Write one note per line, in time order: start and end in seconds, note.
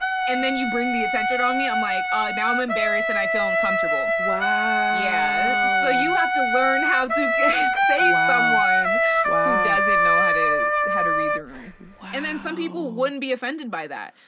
0.00 2.65 F#5
2.68 4.40 E5
4.40 7.05 F#5
7.09 7.53 E5
7.53 7.75 F#5
7.76 7.97 G5
7.97 8.84 F#5
8.84 9.24 E5
9.24 11.44 D5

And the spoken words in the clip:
and then you bring the attention on me, I'm like, uh, now I'm embarrassed and I feel uncomfortable. Wow. Yeah. So you have to learn how to save Wow. someone Wow. who doesn't know how to how to read the room. Wow. And then some people wouldn't be offended by that.